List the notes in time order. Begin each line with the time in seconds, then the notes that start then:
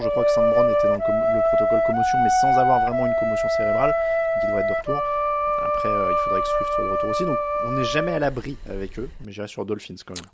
0.00 D5
0.98 E5
1.93 F#5
2.90 E5
4.85 D5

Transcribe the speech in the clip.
Je crois que Saint Brand était dans le, protocole commotion, mais sans avoir vraiment une commotion cérébrale, donc il devrait être de retour. Après, il faudrait que Swift soit de retour aussi. Donc on n'est jamais à l'abri avec eux, mais j'irai sur Dolphins quand même.